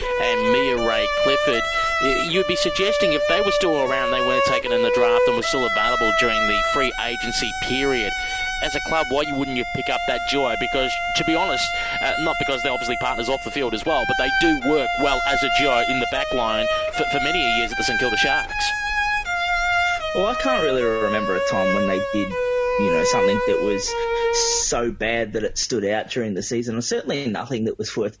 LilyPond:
\new Staff \with { instrumentName = "violin" } { \time 4/4 \tempo 4 = 78 b'4 d''4 e''4 d''4~ | d''4 cis''4 b'4 e''4~ | e''4 fis''2. | f''1~ |
f''2 g''4 f''4~ | f''4 dis''4 f''4 g''4 | gis''4 f''4 dis''4 cis''4~ | cis''4 b'2 ais'4 | }